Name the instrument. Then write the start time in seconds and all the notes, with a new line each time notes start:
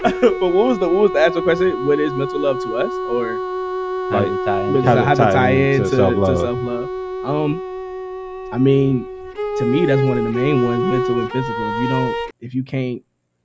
violin
0.00 F#4
9.35 G#4
10.33 F#4
11.29 A#4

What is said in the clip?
but what was the what was the actual question? What is mental love to us, or How Like, does it tie but into How how, to to tie tie into into to self love? Um, I mean, to me, that's one of the main ones: mental and physical. If you don't, if you can't